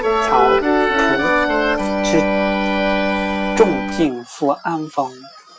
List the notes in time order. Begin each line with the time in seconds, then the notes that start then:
0.00 A3 A4 C#5 E5
0.32 G4 B4
0.60 D4 F#4 A4 F#5
0.89 C#4 E4
1.18 B3 D4 D5
1.47 A3 C5
1.76 G3 B4 G5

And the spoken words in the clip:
曹、蒲之众境赴安丰，